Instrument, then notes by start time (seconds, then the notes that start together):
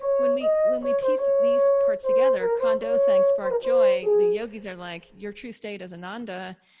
horn
0.00 C#5
0.40 D#5
0.81 C#5
1.01 C5
1.18 C#5
2.02 C5
2.40 A#4
2.59 C5
2.80 C#5
3.42 C5
3.51 A#4
3.63 C5
4.02 G#4